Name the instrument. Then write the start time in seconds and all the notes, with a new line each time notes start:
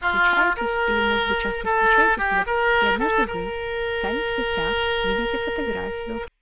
oboe
0.01 F4
0.56 A#4
1.65 A4
2.17 G4
2.46 A#4
2.99 A4
3.27 A#4